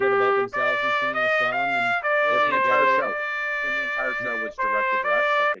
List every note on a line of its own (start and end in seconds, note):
0.00 0.49 G4
0.52 1.14 D5
1.14 1.51 D#5
1.51 2.02 F5
2.03 2.51 D5
2.51 3.01 C5
3.01 4.52 D5
4.57 5.03 C5
5.03 5.53 D5